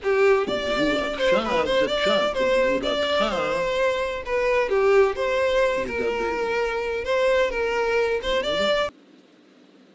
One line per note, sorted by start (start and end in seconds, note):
0.03 0.47 G4
0.47 1.17 D5
1.17 1.41 C5
1.44 1.65 B4
1.65 1.87 C5
1.87 2.33 D5
2.33 2.80 C5
2.82 3.29 D5
3.29 4.23 C5
4.25 4.69 B4
4.69 5.15 G4
5.15 5.86 C5
5.87 7.04 A#4
7.04 7.50 C5
7.50 8.20 A#4
8.22 8.42 C5
8.42 8.89 D5